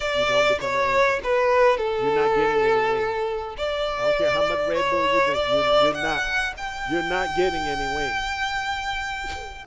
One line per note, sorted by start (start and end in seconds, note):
0.00 0.58 D5
0.60 1.20 C#5
1.23 1.77 B4
1.77 3.55 A4
3.57 4.74 D5
4.74 5.33 C#5
5.34 5.93 D5
5.94 6.53 F#5
6.57 9.65 G5